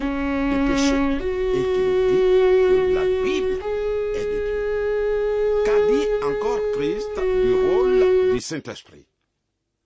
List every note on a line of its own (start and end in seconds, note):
0.00 1.19 C#4
1.19 3.59 F#4
3.61 7.17 G#4
7.17 8.37 F#4